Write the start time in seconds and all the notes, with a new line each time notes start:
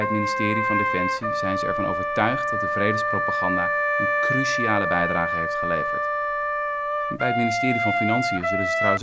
0.00 C5
1.22 D5
7.18 F5
8.42 E5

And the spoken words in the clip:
het ministerie van Defensie zijn ze ervan overtuigd dat de vredespropaganda een cruciale bijdrage heeft geleverd. Bij het ministerie van Financiën zullen ze trouwens